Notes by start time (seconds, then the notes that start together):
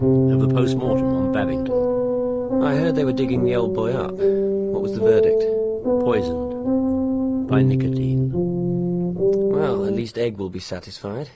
0.00 C3
0.84 C4
1.67 B3
2.49 C4
3.34 F#3
4.17 G3
4.99 A3
5.84 B3
6.64 C4
7.49 C3
8.33 F3
9.18 G3